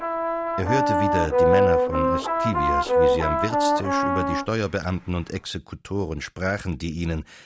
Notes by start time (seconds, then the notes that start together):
0.00 E4
0.64 D4
1.29 B3
1.90 C4
2.26 E4
2.54 F4
2.87 B3
3.20 E4
3.50 D4
3.82 C#4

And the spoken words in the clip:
Er hörte wieder die Männer von Esquivias, wie sie am Wirtstisch über die Steuerbeamten und Exekutoren sprachen, die ihnen